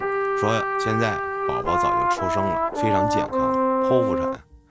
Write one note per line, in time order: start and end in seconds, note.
0.00 1.64 G4
1.66 2.17 F4
2.17 2.72 E4
2.73 3.27 D4
3.28 4.36 C4